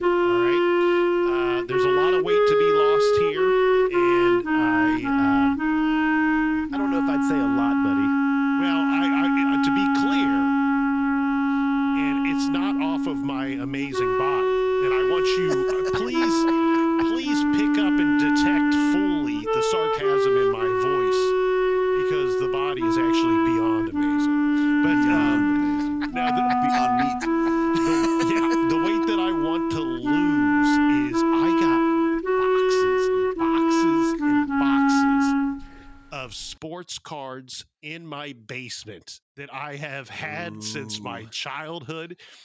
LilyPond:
\new Staff \with { instrumentName = "clarinet" } { \time 4/4 \tempo 4 = 54 f'4. fis'8 gis'4 fis'8 f'8 | dis'8 cis'8 dis'4 cis'2~ | cis'1~ | cis'8 fis'2 e'4 d'8~ |
d'4. a'8 g'8 fis'4.~ | fis'8 e'4 d'2 b8~ | b8 e'2~ e'8 d'4 | e'4 fis'4 e'8. d'16 cis'4 | }